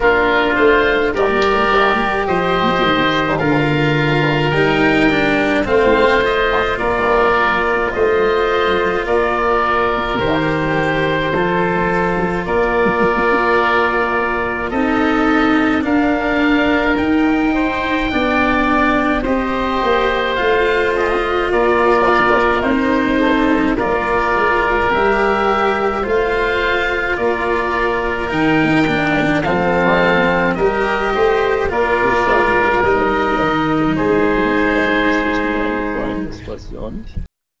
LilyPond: <<
  \new Staff \with { instrumentName = "oboe" } { \time 4/4 \tempo 4 = 53 ais'8 c''8 d''4 dis''4 f''4 | g''4 f''8 dis''8 d''4 dis''4 | d''4 c''2 d''4~ | d''4 dis''4 f''4 g''4~ |
g''4 dis''4 f''8 dis''8 d''4 | c''4 d''4 e''4 f''4 | d''4 g''4 f''4 dis''4 | d''4 dis''4 c''2 | }
  \new Staff \with { instrumentName = "oboe" } { \time 4/4 f'4 ais'4 c''4 ais'4~ | ais'4 c''4 ais'4 c''4 | ais'2 a'4 ais'4~ | ais'4 a'4 ais'4. c''8 |
d''4 c''2 ais'4~ | ais'8 a'8 ais'2 c''4 | ais'2 a'4 ais'8 c''8 | ais'2 gis'2 | }
  \new Staff \with { instrumentName = "cello" } { \time 4/4 d'4 g'2 f'4 | dis'8 d'8 c'8 f'2~ f'8~ | f'4 g'4 f'2~ | f'4 dis'4 d'4 dis'4 |
d'4 g'4 f'2 | dis'4 f'4 g'4 f'4~ | f'4 dis'8 d'8 c'4 g'4 | f'4 dis'2. | }
  \new Staff \with { instrumentName = "tuba" } { \time 4/4 ais8 a8 g4 f8 dis8 d4 | g4 a4 ais4 a4 | ais4 dis4 f4 ais4~ | ais4 c'4 d'4 dis'4 |
b4 c'8 ais8 a4 ais4 | c'4 ais8 gis8 g4 a4 | ais4 dis4 f4 g8 a8 | ais8 gis8 g8 dis8 gis2 | }
>>